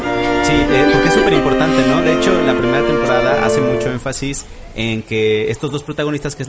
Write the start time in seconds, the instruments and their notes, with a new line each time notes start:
0.00 cello A#2, viola D4, violin A#4 F5
0.64 cello B3, violin G4 G5
1.31 viola C4, cello C4, violin D#5
1.96 cello A3, violin F4
2.62 viola A#3, cello A#3, violin D5
3.27 cello A#2, viola A3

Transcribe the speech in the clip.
eh, porque es súper importante, ¿no? De hecho, la primera temporada hace mucho énfasis en que estos dos protagonistas, que es